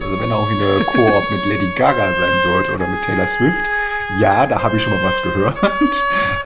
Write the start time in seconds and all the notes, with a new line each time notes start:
0.00 C#5
1.85 C5
2.78 G#4
4.57 C5
5.55 C#5